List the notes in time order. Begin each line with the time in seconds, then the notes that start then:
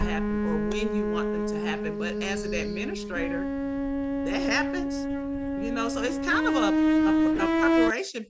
0.00 G#3
3.14 C#4
6.29 D#4
7.39 E4